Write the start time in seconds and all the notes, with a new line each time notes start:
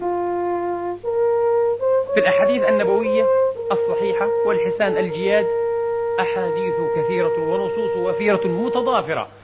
0.00 F4
1.03 A#4
1.79 C5
2.05 C#5
2.56 C5
2.80 A#4
3.02 C5
3.55 A#4
4.83 A4
5.08 A#4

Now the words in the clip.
في الأحاديث النبوية الصحيحة والحسان الجياد أحاديث كثيرة ونصوص وفيرة متضافرة